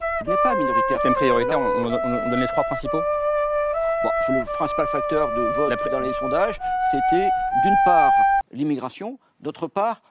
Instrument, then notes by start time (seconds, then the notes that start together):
flute
0.00 E5
0.26 D5
0.49 C5
0.95 D5
1.15 C5
1.38 B4
1.88 E5
2.84 D5
3.73 E5
4.46 D5
6.57 F#5
7.50 G5